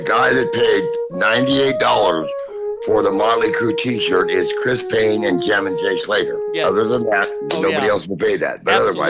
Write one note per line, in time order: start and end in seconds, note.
0.00 1.10 A#4
1.10 1.64 C#5
1.64 2.20 D#5
2.20 2.48 C#5
2.48 2.76 G#4
2.76 3.87 A#4
3.87 4.69 G#4
4.69 4.97 F#4
4.99 5.55 F4
5.55 6.07 A#4
6.07 7.73 G#4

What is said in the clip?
guy that paid ninety-eight dollars for the Motley Crue T-shirt is Chris Payne and Gem and Jay Slater. Yes. Other than that, Oh, nobody yeah. else will pay that. But Absolutely.